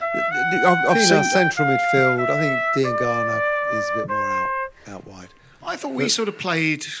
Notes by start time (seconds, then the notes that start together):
0.00 E5
0.31 F#5
0.90 G5
1.56 F5
2.17 E5
2.83 D5
4.08 C5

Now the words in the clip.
I've, I've seen central midfield. I think Diangana is a bit more out out wide. I thought we sort of played